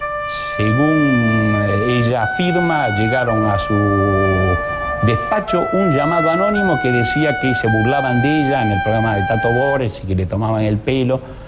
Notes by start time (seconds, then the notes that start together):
0.00 D5
2.20 F#5
3.27 D5
5.46 E5
6.54 F#5
7.65 G5